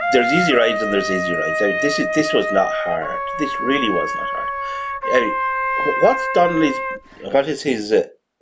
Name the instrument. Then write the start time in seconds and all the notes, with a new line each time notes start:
trumpet
0.00 F5
0.50 D#5
3.01 C#5
5.01 C5